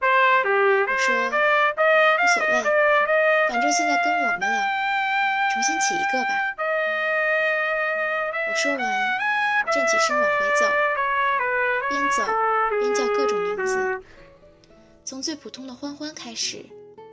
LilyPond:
\new Staff \with { instrumentName = "trumpet" } { \time 4/4 \tempo 4 = 137 c''4 g'4 c''4 d''4 | dis''4 f''8 dis''8 d''4 dis''4 | f''2 g''2~ | g''2. dis''4~ |
dis''2. e''4 | fis''4 gis''4 e''4 d''4~ | d''4 cis''4 b'4 cis''4 | a'4 gis'2 fis'4 | }